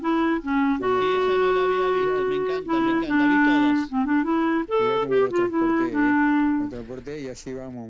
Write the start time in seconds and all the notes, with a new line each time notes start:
0.00 E4
0.42 C#4
0.79 F#4
2.65 E4
3.06 D4
3.88 C4
4.05 D4
4.23 E4
4.68 A4
5.08 G4
5.30 F4
5.49 E4
5.89 D4